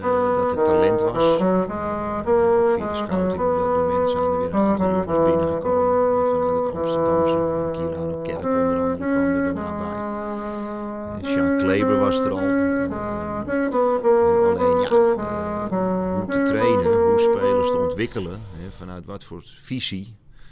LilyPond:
\new Staff \with { instrumentName = "bassoon" } { \time 4/4 \tempo 4 = 107 b4 dis4 e8 fis8 gis4 | ais4 gis8 fis8 b2 | g8 fis8 e4 b2 | e2. c'4 |
cis'4 gis2. | cis'4 c'4 cis'4 gis4 | cis'8 b8 ais4 b8 ais8 gis4 | fis4 cis'8 b8 ais4 b4 | }